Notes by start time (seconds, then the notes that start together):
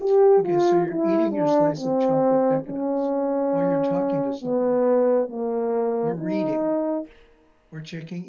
0.00 G4
0.43 F4
0.90 E4
1.31 D4
1.75 C4
2.66 C#4
4.41 B3
5.28 A#3
6.18 D#4